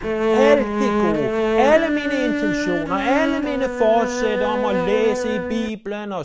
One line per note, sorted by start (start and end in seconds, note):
0.02 0.57 A3
0.57 1.15 G#3
1.15 1.72 A3
1.74 2.86 D4
2.86 3.43 C#4
3.43 5.69 B3